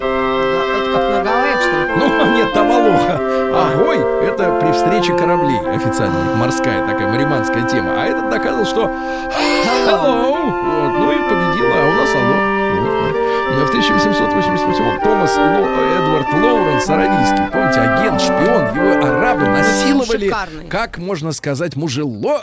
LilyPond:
<<
  \new Staff \with { instrumentName = "flute" } { \time 4/4 \tempo 4 = 96 e''4. f''8 g''2 | f''4 e''2 f''4 | a''4 g''2.~ | g''1~ |
g''8 a''2 ais''4.~ | ais''2 a''2 | g''4 a''2 g''4 | e''4 d''4 c''4 b'4 | }
  \new Staff \with { instrumentName = "oboe" } { \time 4/4 c''2 d''4 c''4~ | c''8 b'8 c''2.~ | c''1~ | c''1~ |
c''4. d''2~ d''8~ | d''8 c''8 d''2~ d''8 c''8 | ais'4 dis''4 d''8 c''8 b'4 | g'4 a'4 g'8 fis'8 g'4 | }
  \new Staff \with { instrumentName = "clarinet" } { \time 4/4 g'2~ g'8 f'8 e'4 | f'4 g'2 f'4~ | f'4 e'2.~ | e'2. f'8 g'8 |
e'8 f'2 g'4.~ | g'2. fis'4 | g'2 fis'4 d'4 | c'4. a8 d'2 | }
  \new Staff \with { instrumentName = "bassoon" } { \time 4/4 c4 c'4 b4 a4 | d'4 c'4 ais4 a4 | f4 c'2.~ | c'2. d'8 e'8 |
c'8 f'8 e'8 d'8 c'8 ais8 a8 g8~ | g8 a8 ais8 c'8 d'2 | dis'8 d'8 c'4 d'4 g4 | c'4 fis4 d4 g4 | }
>>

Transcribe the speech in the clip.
Да, это как на Гавайях, что ли? ну, нет, там алоха. А. Агой— это при встрече кораблей. Официально их морская такая мариманская тема. А этот доказывал, что hello. Вот. Ну и победила, а у нас алло. Вот, да. В 1887 Томас Ло, Эдвард Лоуренс Аравийский, помните, агент, шпион, его арабы насиловали, шикарный. как можно сказать,